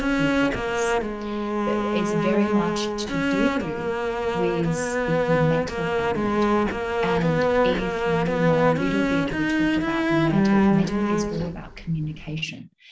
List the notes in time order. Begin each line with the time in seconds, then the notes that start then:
0.00 C#4
0.54 A#3
1.01 G#3
3.09 C#4
3.60 A#3
4.64 B3
5.68 A#3
6.15 G#3
6.71 A#3
7.21 B3
7.78 A#3
8.26 B3
8.76 C#4
9.32 D#4
9.81 E4
10.31 G3
10.87 G#3